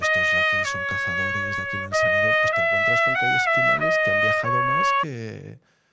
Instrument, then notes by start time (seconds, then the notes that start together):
trumpet
0.01 D#5
0.64 C#5
1.91 D#5
2.52 E5
3.15 F#5
3.46 E5
3.80 D#5
4.43 C#5